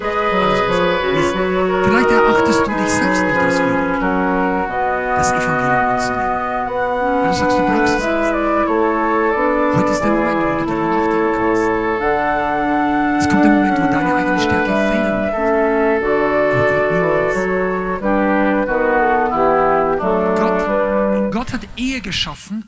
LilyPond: <<
  \new Staff \with { instrumentName = "flute" } { \time 4/4 \tempo 4 = 90 dis''4 cis''2 dis''8 cis''8 | b'2 ais'4 dis''4~ | dis''2 fis''2 | e''8 d''8 cis''4 d''2 |
cis''2 fis''2~ | fis''2 e''2 | d''2 cis''4 b'4~ | b'8 a'8 g'4 a'4 b'4 | }
  \new Staff \with { instrumentName = "oboe" } { \time 4/4 b'2~ b'8 ais'4. | gis'2 fis'2~ | fis'2. b'4~ | b'4 a'2 gis'4 |
a'1~ | a'4 b'2 a'4~ | a'2. g'4 | fis'4 e'4 d'2 | }
  \new Staff \with { instrumentName = "clarinet" } { \time 4/4 gis'4. fis'16 f'16 fis'4. e'8 | dis'4 cis'2 b4~ | b2~ b8 cis'8 d'4 | e'2 d'4 e'4~ |
e'2 d'2~ | d'2. cis'4 | fis'2. d'4 | b2 a4 g4 | }
  \new Staff \with { instrumentName = "bassoon" } { \time 4/4 gis8 fis8 f8 cis8 fis4 dis4 | gis8 fis8 f4 fis4 b,4~ | b,2 b4. a8 | gis4 a4 b4 e4 |
a4 a,4 d2 | d'8 cis'8 b8 a8 g4 a4 | d4. e8 fis4 g4 | dis4 e4 fis4 g4 | }
>>